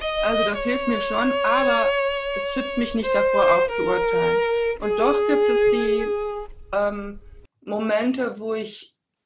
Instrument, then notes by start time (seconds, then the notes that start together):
violin
0.00 D#5
0.54 C#5
3.02 C5
3.68 A#4
4.82 G#4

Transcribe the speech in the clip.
Also das hilft mir schon, aber es schützt mich nicht davor, auch zu urteilen. Und doch gibt es die ähm, Momente, wo ich